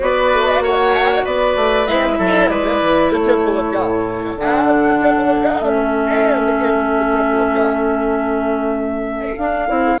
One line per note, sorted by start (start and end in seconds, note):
0.00 0.59 B3
0.00 1.87 F#4
0.00 0.63 B4
0.00 0.64 D5
0.59 1.22 A#3
0.59 1.24 C#5
0.59 1.25 F#5
1.24 1.56 B3
1.24 2.18 B4
1.24 1.86 D5
1.56 1.87 A3
1.86 2.18 G#3
1.86 4.37 E4
1.86 2.48 E5
2.18 2.49 F#3
2.18 2.49 A4
2.48 2.81 G#3
2.48 3.13 B4
2.48 3.11 D5
2.82 3.12 E3
3.12 3.74 A3
3.12 9.98 A4
3.12 4.37 C#5
3.74 4.35 A2
4.35 5.60 D3
4.35 5.61 D4
4.35 5.61 F#5
5.60 9.35 A3
5.60 9.36 C#4
5.60 9.36 E5
9.36 9.67 D4
9.36 9.69 D4
9.36 9.98 F5
9.67 9.98 C4
9.67 9.98 E4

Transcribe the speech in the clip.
it forever as and in the temple of God. Yeah. As the temple of God and into the temple of God. Hey, what's verse